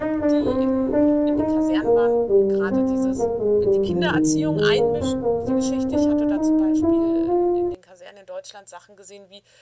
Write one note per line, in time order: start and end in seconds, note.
0.00 0.21 D#4
0.21 0.44 D4
0.45 0.91 C4
0.92 1.38 D4
1.38 1.83 D#4
1.84 2.28 A#3
2.28 2.70 G3
2.70 3.15 C4
3.19 3.38 A#3
3.38 3.61 G#3
3.64 3.87 G3
3.88 4.09 F3
4.09 4.55 D#3
4.55 4.77 G#3
4.77 5.00 A#3
5.00 5.22 C4
5.22 5.45 A#3
5.46 5.91 C4
5.92 6.36 D4
6.36 6.81 D#4
6.82 7.27 E4
7.27 7.73 F4